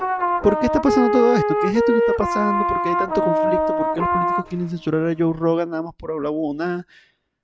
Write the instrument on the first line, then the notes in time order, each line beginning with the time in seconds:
trombone
0.00 F#4
0.20 F4
0.42 D#4
0.85 G#4
1.74 A#4
2.19 F4
3.08 D#4
3.99 F4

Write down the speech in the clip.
¿Por qué está pasando todo esto? ¿Qué es esto que está pasando? ¿Por qué hay tanto conflicto? ¿Por qué los políticos quieren censurar a Joe Rogan nada más por hablar una?